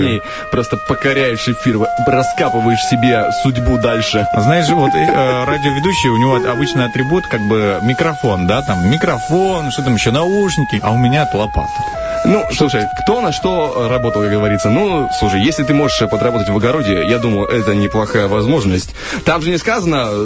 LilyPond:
\new Staff \with { instrumentName = "flute" } { \time 4/4 \tempo 4 = 103 dis''2. f''4 | fis''4 f''4 dis''4 f''4 | g''4 gis''4 ais''4 gis''4~ | gis''4 fis''2.~ |
fis''4. gis''4 fis''4 gis''8~ | gis''8 e''4 fis''4. e''8 dis''8~ | dis''8 e''4 fis''4 dis''4 e''8~ | e''8 dis''4 cis''4. b'4 | }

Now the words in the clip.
ней просто покоряешь эфир, раскапываешь себе судьбу дальше. Знаешь, вот э, радиоведущий, у него обычный атрибут как бы микрофон, да, там микрофон, что там еще, наушники, а у меня это лопата. Ну, слушай, кто на что работал, как говорится. Ну, слушай, если ты можешь подработать в огороде, я думаю, это неплохая возможность. Там же не сказано,